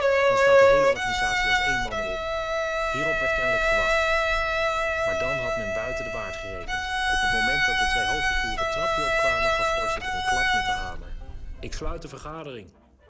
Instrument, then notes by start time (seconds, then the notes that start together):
violin
0.00 C#5
0.95 F#5
1.91 E5
6.66 F#5
8.57 E5
10.00 F#5